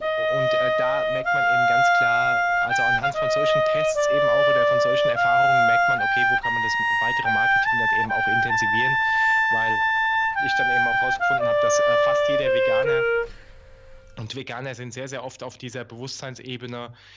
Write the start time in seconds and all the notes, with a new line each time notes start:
0.00 D#5
1.24 F5
2.69 G5
3.01 F5
3.13 D#5
3.94 D5
5.15 F5
5.98 G5
6.42 A#5
7.24 G5
7.64 A5
8.08 G5
8.48 A5
10.34 G5
11.19 F5
11.39 D5
12.42 C5
12.84 A#4